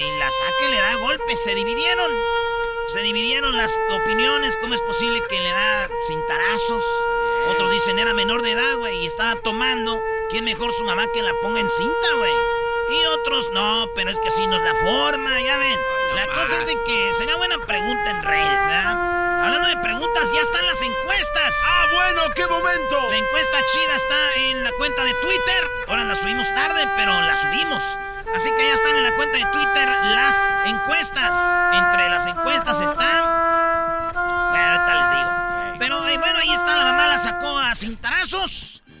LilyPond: \new Staff \with { instrumentName = "oboe" } { \time 4/4 \tempo 4 = 51 c''4 ais'2 a'4 | ais'8 c''8 ais'2. | a'4 ais'2. | a'4 c''4 ais'4 gis'8 g'8 |
f'4 ais'8 c''8 d''4 c''4~ | c''4 b'4 g'2 | a'4 g'4. f'4 e'16 d'16 | e'4 f'4. e'8 f'4 | }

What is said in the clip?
y la saca y le da golpes. Se dividieron. Se dividieron las opiniones, cómo es posible que le da cintarazos. Otros dicen era menor de edad, güey, y estaba tomando. ¿Quién mejor su mamá que la ponga en cinta, güey? Y otros, no, pero es que así nos la forma, ya ven. la cosa es de que sería buena pregunta en redes, ¿eh? Hablando de preguntas, ya están las encuestas. ¡Ah, bueno! ¡Qué momento! La encuesta chida está en la cuenta de Twitter. Ahora la subimos tarde, pero la subimos. Así que ya están en la cuenta de Twitter las encuestas. Entre las encuestas están... Bueno, ahorita les digo. Pero eh, bueno, ahí está, la mamá la sacó a cintarazos.